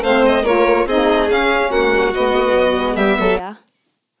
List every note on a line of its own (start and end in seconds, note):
0.00 0.42 A3
0.00 0.45 C4
0.00 0.42 C5
0.00 0.24 F5
0.25 0.45 D#5
0.42 0.85 A#3
0.42 0.87 F4
0.42 0.85 A#4
0.42 0.87 C#5
0.86 1.28 C4
0.86 1.27 D#4
0.86 1.69 G#4
0.86 1.30 D#5
1.27 2.12 C#4
1.27 1.70 C#4
1.27 1.71 F5
1.69 2.12 A#3
1.69 2.96 F#4
1.69 2.13 F#5
2.14 3.39 B3
2.14 2.96 B3
2.14 2.96 D#5
2.96 3.17 G3
2.96 3.17 G4
2.96 3.38 E5
3.19 3.39 F#3
3.19 3.39 A4